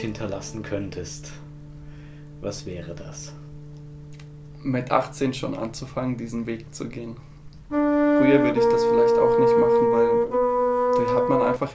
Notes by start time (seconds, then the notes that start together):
0.00 D3
7.69 D4
8.54 A#3
10.30 B3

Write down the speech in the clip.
hinterlassen könntest, was wäre das? Mit 18 schon anzufangen, diesen Weg zu gehen. Früher würde ich das vielleicht auch nicht machen, weil da hat man einfach